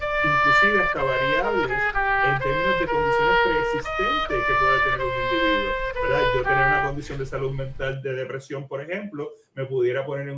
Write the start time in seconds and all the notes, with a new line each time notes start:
0.00 D5
0.97 C5
1.43 A#4
1.69 G#4
1.94 G4
2.40 C5
2.86 A#4
3.84 D#5
4.28 D5
4.98 C5
5.95 B4
6.44 G4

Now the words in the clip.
inclusive hasta variables en términos de condiciones preexistentes que puede tener un individuo, ¿verdad? Yo tener una condición de salud mental de depresión, por ejemplo, me pudiera poner en